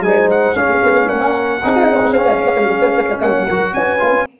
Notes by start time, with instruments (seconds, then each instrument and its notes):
0.00 tuba G#3, trombone D#4, horn C5, trumpet G#5
0.30 trumpet F#5
0.55 trombone C#4, tuba C#4, horn G#4, trumpet F5
0.82 tuba B3
1.08 tuba A#3, horn A#4, trumpet F#5
1.62 tuba C4, trombone D#4, horn G#4
2.12 tuba C#4, trombone C#4, trumpet F5
3.21 tuba A#3, horn C#5, trumpet F#5
3.44 tuba F#3, horn A#4
3.51 trombone F#4
3.73 tuba C#4, horn B4, trumpet G#5
3.99 trombone F4